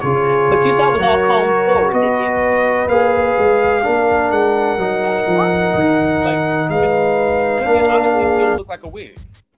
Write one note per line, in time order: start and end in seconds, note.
0.00 0.98 C#3
0.00 0.98 F4
0.00 0.96 G#4
0.00 1.90 C#5
0.96 1.93 F#3
0.96 2.89 F#4
0.96 1.92 A#4
1.92 2.87 B3
1.92 3.82 B4
1.92 2.88 D#5
2.87 3.34 A#3
2.87 3.82 G#4
2.87 4.31 F5
3.38 3.85 G#3
3.82 4.31 A#3
3.82 4.77 D4
3.82 6.70 A#4
4.31 4.77 G#3
4.31 6.69 F#5
4.77 5.25 F#3
4.77 7.64 D#4
5.26 5.73 F3
5.74 6.69 D#3
6.69 7.64 G#3
6.69 7.65 B4
6.69 8.58 F5
7.64 8.58 A#3
7.64 8.58 D4
7.64 8.12 A#4
8.12 8.58 G#4